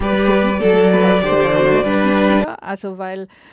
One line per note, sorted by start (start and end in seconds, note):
0.00 0.60 G3
0.00 0.60 G4
0.00 0.59 B4
0.00 2.44 D5
0.59 1.22 F#3
0.59 0.90 A4
0.59 1.20 A4
0.91 1.22 B4
1.20 1.82 D3
1.20 1.51 G4
1.20 1.83 C5
1.53 1.84 F#4
1.82 2.43 G3
1.82 2.44 D4
1.82 2.44 B4